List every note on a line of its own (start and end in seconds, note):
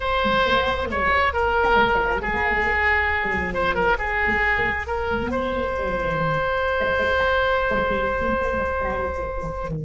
0.00 0.88 C5
0.90 1.33 C#5
1.33 2.21 A#4
2.21 3.53 G#4
3.53 3.74 C5
3.74 3.96 A#4
3.98 4.86 G#4
4.86 5.30 A#4
5.31 9.71 C5